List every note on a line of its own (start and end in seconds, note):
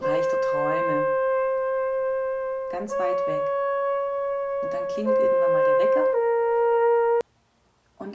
0.01 2.88 C5
2.88 5.05 C#5
5.05 6.13 C5
6.13 7.21 A#4